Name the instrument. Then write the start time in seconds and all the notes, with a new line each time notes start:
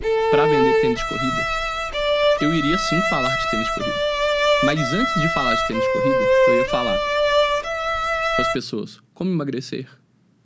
violin
0.03 A4
0.96 E5
1.93 D5
2.38 E5
3.80 D5
4.75 E5
5.72 C5
6.67 D5
7.63 E5